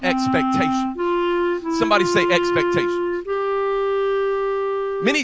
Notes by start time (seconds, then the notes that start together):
0.00 C4
0.95 F4
1.60 E4
1.93 F4
3.25 G4